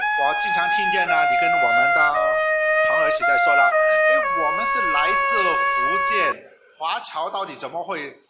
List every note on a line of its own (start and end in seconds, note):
0.00 1.05 G#5
1.07 2.12 F5
2.13 3.19 D#5
3.21 3.71 F5
3.71 4.22 D#5
4.22 6.32 C#5